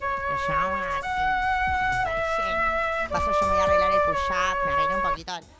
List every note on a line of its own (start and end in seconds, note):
0.00 1.02 C#5
1.02 2.05 F#5
2.05 3.08 E5
3.10 4.12 D5
4.12 5.15 C#5